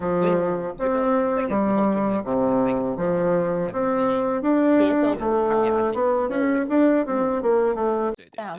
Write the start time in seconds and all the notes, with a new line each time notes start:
0.00 F3
0.78 C4
1.48 G3
2.24 C3
2.96 F3
3.72 C4
4.41 D4
5.20 A3
5.93 B3
6.28 C#4
6.69 D4
7.05 C4
7.42 A#3
7.74 A3